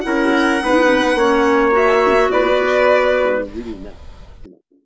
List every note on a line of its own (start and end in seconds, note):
0.00 0.62 C#4
0.00 0.59 E4
0.00 0.62 A#4
0.00 1.70 F#5
0.59 1.14 B3
0.59 1.16 D#4
0.59 1.17 B4
1.14 2.28 A#3
1.14 1.71 C#4
1.14 2.31 C#5
1.71 3.41 F#4
1.71 2.30 E5
2.30 3.44 B3
2.30 3.46 B4
2.30 3.44 D5